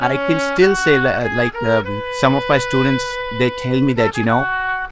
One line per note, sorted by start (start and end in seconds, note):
0.00 0.60 C#4
0.60 1.21 F#4
1.21 1.52 G#4
1.53 1.84 A#4
1.84 3.96 B4
3.96 4.11 A4
4.13 4.26 G#4
4.26 4.88 F#4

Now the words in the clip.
I can still say uh, like um, some of my students they tell me that you know